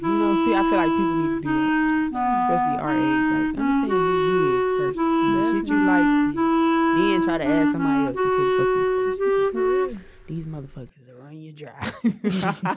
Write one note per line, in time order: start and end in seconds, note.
0.00 1.41 E4
1.42 2.10 D#4
2.10 2.81 B3
2.83 3.54 D#4
3.54 3.87 C#4
3.87 4.93 F#4
4.94 5.64 E4
5.65 6.33 D4
6.33 7.39 E4
7.41 7.74 D4
7.74 8.10 C#4
8.13 9.17 F#4
9.17 9.52 G4
9.52 9.87 F#4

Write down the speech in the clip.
You know, I feel like people need to do that, feel you. especially our age. Like, understand who you is first and the shit you like. And then try to add somebody else into the fucking equation. Cause For real. these motherfuckers will run you dry.